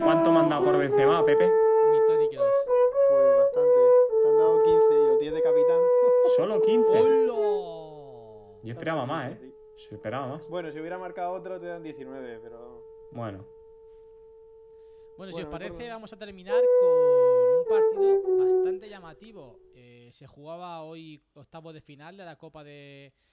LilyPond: \new Staff \with { instrumentName = "horn" } { \time 4/4 \tempo 4 = 102 e'4 fis'8 gis'8 a'2 | cis''8 b'8 cis''4 b'4 a'4~ | a'4 b'2 a'4~ | a'8 gis'8 a'2.~ |
a'1~ | a'1~ | a'1 | b'2 a'8 g'8 fis'4 | }